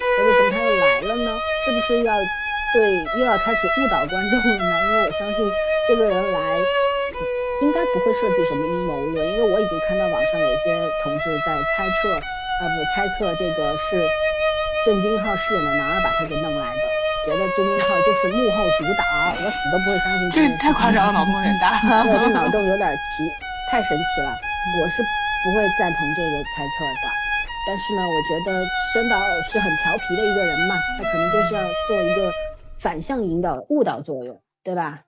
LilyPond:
\new Staff \with { instrumentName = "violin" } { \time 4/4 \tempo 4 = 59 b'8 cis''8 dis''4 gis''4 e''4 | fis''8 e''8 dis''4 cis''4 b'4~ | b'4 dis''2 e''4 | fis''4 dis''2 e''4 |
dis''4 cis''4 dis''8 f''8 fis''4 | gis''2. fis''4 | gis''2 ais''8 gis''8 ais''4 | fis''4 gis''8 fis''4 e''8 dis''4 | }